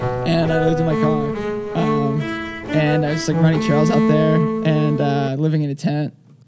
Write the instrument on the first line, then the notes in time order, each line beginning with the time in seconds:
double bass
0.00 B2
0.47 B3
0.90 A3
1.34 G#3
1.76 A3
2.20 E4
2.68 D4
2.85 B3
3.09 E4
3.31 E3
3.55 A3